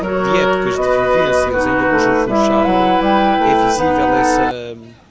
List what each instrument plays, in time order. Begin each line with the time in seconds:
0.00 bassoon F#3, clarinet F#4, oboe A#4, flute C#5
0.75 bassoon B3, oboe B4, flute D#5
1.52 clarinet D#4, oboe F#4, flute B4
1.91 bassoon A3
2.26 bassoon G3, clarinet E4, oboe B4, flute E5
2.64 bassoon F#3, flute F#5
3.00 bassoon G3, flute G5
3.38 bassoon A3
3.75 bassoon B3, clarinet D#4, flute F#5
4.14 oboe A4